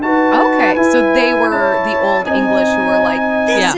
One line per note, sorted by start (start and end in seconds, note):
0.00 0.75 D#4
0.00 0.76 F#4
0.00 1.50 B4
0.00 0.74 A5
0.74 1.51 E4
0.74 2.23 E4
0.74 1.49 G#5
1.50 2.26 C#4
1.50 2.25 C#5
1.50 2.25 A5
2.23 3.72 C4
2.23 3.72 D#4
2.23 3.72 D#5
2.23 3.72 G#5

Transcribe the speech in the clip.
Okay, so they were the old English who were like, "This Yeah.